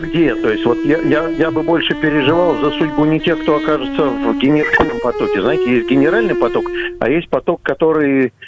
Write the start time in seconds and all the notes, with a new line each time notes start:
0.00 E4
1.89 D4
3.19 D#4
3.78 C#4
4.46 A#4
5.10 G#4
5.41 F#4
5.73 F4